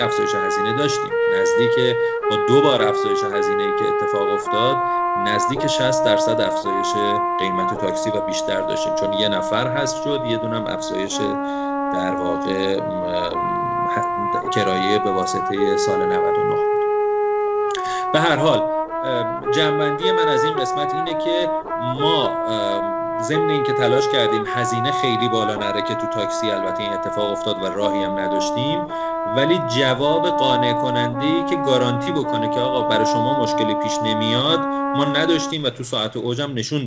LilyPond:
\new Staff \with { instrumentName = "trombone" } { \time 4/4 \tempo 4 = 54 gis'4 ais'4 gis'8 g'8 gis'4 | f'4 dis'4 f'4 dis'4~ | dis'2 cis'4. dis'8 | f'4 fis'4 gis'2 |
fis'8 dis'8 e'8 gis'8 a'8 fis'8 dis'8 e'16 gis'16 | e'4 gis'4 fis'4 e'4~ | e'4 d'4 e'4 d'4 | cis'4 d'2 cis'4 | }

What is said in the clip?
افزایش هزینه داشتیم. نزدیک با دو بار افزایش هزینه ای که اتفاق افتاد نزدیک 60 درصد افزایش قیمت تاکسی و بیشتر داشتیم. چون یه نفر هست شد یه دونم افزایش در واقع کرایه به واسطه سال 99 بود. به هر حال جنبندی من از این قسمت اینه که ما ضمن اینکه تلاش کردیم هزینه خیلی بالا نره که تو تاکسی البته این اتفاق افتاد و راهی هم نداشتیم ولی جواب قانع کننده ای که گارانتی بکنه که آقا برای شما مشکلی پیش نمیاد ما نداشتیم و تو ساعت اوجم نشون